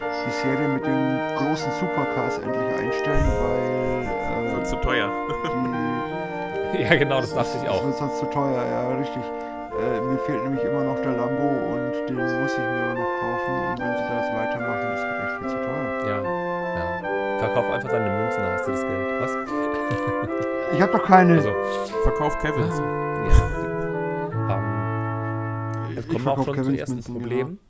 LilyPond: <<
  \new Staff \with { instrumentName = "trumpet" } { \time 4/4 \tempo 4 = 74 f''4 g''4 f''4 dis''4 | f''2. g''4~ | g''4 f''2.~ | f''2. g''4 |
a''4 g''4 f''4 e''4 | a''4 g''4 f''4 e''4 | d''4 e''4 d''4 c''4 | b'2 a'2 | }
  \new Staff \with { instrumentName = "horn" } { \time 4/4 ais'2~ ais'8 gis'8 g'4 | c''4 ais'2.~ | ais'1 | c''4 d''2 c''4~ |
c''4 d''2 c''4~ | c''4 b'4 c''2 | a'8 b'8 c''4 b'4 a'4~ | a'4 gis'4 e'2 | }
  \new Staff \with { instrumentName = "trombone" } { \time 4/4 d'4 dis'4 d'4 dis'4~ | dis'4 d'8 dis'8 f'4. dis'16 d'16 | dis'4 d'2. | f'4 ais'2 g'4 |
f'4 d'4 g'2 | f'8 e'8 d'4 a'4 g'4 | f'4 g'4. f'8 e'4 | f'4 e'8 d'8 cis'2 | }
  \new Staff \with { instrumentName = "tuba" } { \time 4/4 ais4 dis4 ais4 c'8 ais8 | gis4 ais8 c'8 d'8 ais8 dis8 f8 | g8 dis8 ais2. | a4 ais8 c'8 d'4 e'4 |
f'4 b2 c'4 | f4 g4 a8 b8 c'4 | d'4 e'8 f'8 g'8 g8 a4 | d4 e4 a,2 | }
>>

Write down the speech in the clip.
die Serie mit den großen Supercars endlich einstellen, weil wird äh, zu teuer. die ja, genau, das dachte ich das auch. wird sonst zu teuer, ja, richtig. Äh, mir fehlt nämlich immer noch der Lambo und den muss ich mir aber noch kaufen und wenn sie da jetzt weitermachen, das wird echt viel zu teuer. Ja, ja. Verkauf einfach deine Münzen, da hast du das Geld. Was? Ich habe doch keine. Also, Verkauf Kevins. ja. die- ähm, jetzt kommen wir auch schon zum Kevins ersten Münzen, Problem.